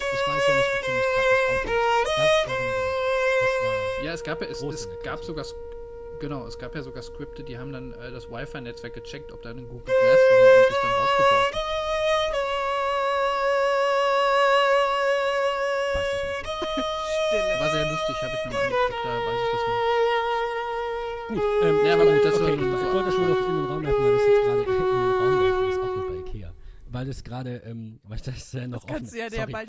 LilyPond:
\new Staff \with { instrumentName = "violin" } { \time 4/4 \tempo 4 = 73 cis''4 c''4 ais'8 dis''8 c''4~ | c''4 ais'2.~ | ais'1 | c''4 cis''4 dis''4 cis''4~ |
cis''1 | dis''2~ dis''8 cis''16 b'16 ais'4~ | ais'2 gis'4. fis'8~ | fis'4 gis'4 fis'2 | }